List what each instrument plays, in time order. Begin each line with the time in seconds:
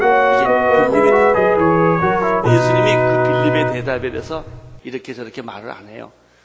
0.00 tuba A#3, trombone F#4, horn C#5, trumpet F#5
0.44 tuba B3, horn B4, trumpet D#5
0.68 tuba A#3
0.91 tuba G#3, trombone E4, trumpet E5
1.11 trombone F#4
1.33 tuba F#3, trombone G#4, trumpet D#5
1.56 tuba E3, trumpet C#5
2.01 tuba F#3, trombone F#4, horn A#4
2.22 trombone E4
2.43 tuba B2, trombone D#4, horn F#4, trumpet B4